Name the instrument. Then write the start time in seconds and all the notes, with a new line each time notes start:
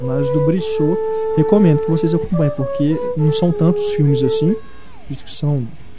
horn
0.00 B4
0.56 A4
2.32 D5
2.58 C#5
2.89 B4
3.18 A4
3.48 G#4
4.06 A4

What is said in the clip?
mas do Brissot recomendo que vocês acompanhem porque não são tantos filmes assim, acho que são